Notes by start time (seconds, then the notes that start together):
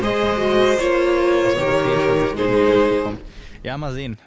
0.00 G#3 G#4 C5 D#5
0.37 F#4
0.79 A#3 F4 C#5
1.56 D#3 G4 A#4
2.31 G#3 D#4 G#4 C5